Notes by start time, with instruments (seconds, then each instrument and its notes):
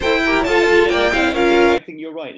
0.00 cello E4, viola A4, violin C5 G5
0.24 viola G4, violin A#4
0.43 viola F4, cello F4, violin A4 A5
0.89 cello A#3, violin D5 G5
1.12 cello C4, viola E4, violin F5
1.32 cello C#4, viola F4, violin A#4 F5